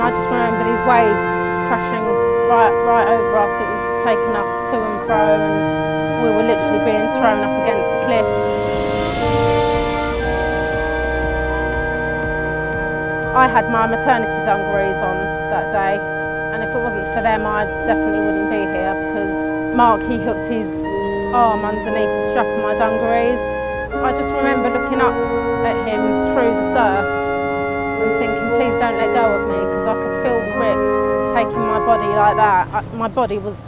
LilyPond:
<<
  \new Staff \with { instrumentName = "trumpet" } { \time 4/4 \tempo 4 = 59 c''2 d''2~ | d''4 g''2. | f''2 g''2~ | g''1~ |
g''1~ | g''8 ais''4 gis''2 f''8~ | f''8 fis''2 f''4.~ | f''4 dis''2 cis''4 | }
  \new Staff \with { instrumentName = "horn" } { \time 4/4 a'2 ais'2~ | ais'2. c''4~ | c''4 ais'2.~ | ais'1~ |
ais'1~ | ais'4. c''2 gis'8~ | gis'8 ais'4 gis'2~ gis'8 | ais'2 gis'2 | }
  \new Staff \with { instrumentName = "trombone" } { \time 4/4 f'1~ | f'4 dis'2.~ | dis'4 d'4 dis'2~ | dis'1~ |
dis'1~ | dis'2.~ dis'8 cis'8~ | cis'4. dis'4 cis'4.~ | cis'2 c'4 f'4 | }
  \new Staff \with { instrumentName = "tuba" } { \time 4/4 f2 ais2~ | ais4 dis4 dis'8 d'8 c'8 ais8 | gis4 ais4 dis2~ | dis1~ |
dis4. dis'2~ dis'8~ | dis'8 g4 gis2 cis'8 | b8 ais4 c'4 cis'4 a8 | ais8 gis8 fis4 gis4 cis4 | }
>>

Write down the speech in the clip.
I just remember these waves crashing right, right over us. It was taking us to and fro, and we were literally being thrown up against the cliff. I had my maternity dungarees on that day, and if it wasn't for them, I definitely wouldn't be here because Marc he hooked his arm underneath the strap of my dungarees. I just remember looking up at him through the surf and thinking, please don't let go of me because I could feel the rip taking my body like that. My body was